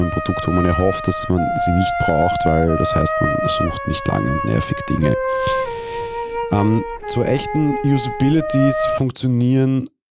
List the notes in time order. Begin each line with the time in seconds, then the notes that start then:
0.00 D#5
1.35 F5
2.67 D#5
3.66 C#5
5.02 C5
5.65 A#4
7.01 G#4
8.35 D#5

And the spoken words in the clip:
ein Produkt, wo man erhofft, dass man sie nicht braucht, weil das heißt, man sucht nicht lange und nervig Dinge. Ähm, zur echten Usability, sie funktionieren